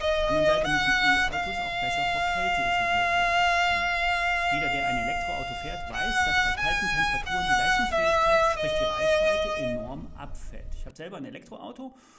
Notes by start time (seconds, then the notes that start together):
0.00 D#5
0.64 F#5
1.32 F5
5.93 F#5
6.57 G#5
7.26 F#5
7.91 E5
8.56 D#5